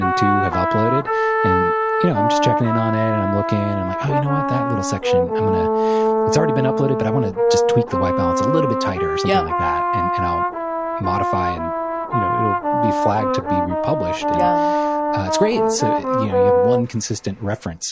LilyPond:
\new Staff \with { instrumentName = "trombone" } { \time 4/4 \tempo 4 = 114 fis'4 e'4 a'2 | d'4 e'2~ e'8. d'16 | cis'4. b8 a2~ | a2 ais4 c'4~ |
c'4 g'4 f'2 | e'4 f'4 e'4 f'4 | d'4 c'8 d'8 dis'4 d'4~ | d'4 dis'8 a8 d'8 c'8 b4 | }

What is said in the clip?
and two have uploaded, and you know I'm just checking in on it, and I'm looking, and I'm like, oh, you know what, that little section, I'm gonna. It's already been uploaded, but I want to just tweak the white balance a little bit tighter or something Yeah. like that, and and I'll modify and you know it'll be flagged to be republished. And, yeah uh, it's great. So, you know, you have one consistent reference